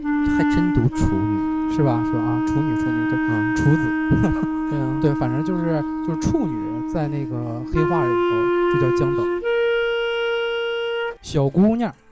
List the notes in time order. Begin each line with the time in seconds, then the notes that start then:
0.00 D4
0.88 D#4
7.73 F4
9.41 A#4